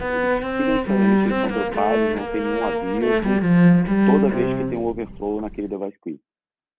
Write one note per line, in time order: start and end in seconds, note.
0.00 0.42 B3
0.42 0.85 C4
0.87 1.30 G3
1.30 1.49 C4
1.49 1.70 A#3
1.74 2.17 A3
2.17 3.01 A#3
3.01 3.23 A3
3.24 3.41 G3
3.41 3.84 F3
3.87 4.30 G3
4.32 4.75 C3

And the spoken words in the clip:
Eles silenciosamente eles são dropados, não tem nenhum aviso toda vez que tem um overflow naquele device queue.